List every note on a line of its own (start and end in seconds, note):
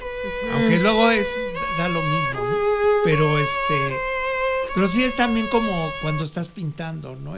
0.00 1.55 B4
1.55 2.33 C#5
2.33 3.11 G#4
3.11 3.89 C#5
3.89 4.67 C5
4.69 6.22 C#5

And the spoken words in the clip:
Aunque luego es, da lo mismo, ¿no? Pero este, pero sí es también como cuando estás pintando, ¿no?